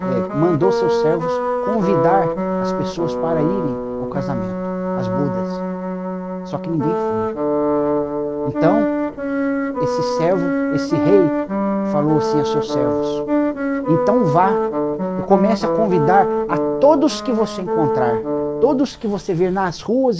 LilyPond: \new Staff \with { instrumentName = "bassoon" } { \time 4/4 \tempo 4 = 102 fis8 gis8 ais4 b4 e4 | fis4 b,2 fis4~ | fis2.~ fis8 a8~ | a8 d2 d'4 cis'8~ |
cis'8 b4 cis'4 d'4 g8~ | g8 a4 d4 d'8 cis'8 b8~ | b8 a8 d8 fis8 g8 e8 a4 | d4 gis4 a4 d4 | }